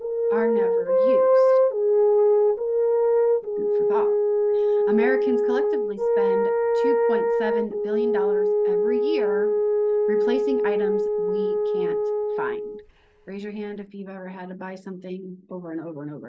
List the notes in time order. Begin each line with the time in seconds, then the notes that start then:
0.00 A#4
0.85 C5
1.70 G#4
2.57 A#4
3.43 G#4
5.97 A#4
7.70 G#4